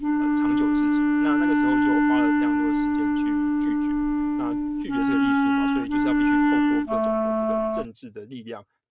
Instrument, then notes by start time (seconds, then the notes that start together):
clarinet
0.00 D4
4.86 C#4
5.87 D4
6.85 A3